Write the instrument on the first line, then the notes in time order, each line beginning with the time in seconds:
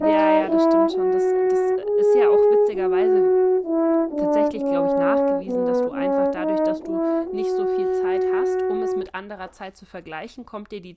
horn
0.00 D#4
0.48 E4
0.90 F#4
1.81 G#4
2.73 F#4
3.64 E4
4.10 D4
4.52 C#4
5.46 B3
5.90 C#4
6.34 D#4
6.84 E4
7.26 F#4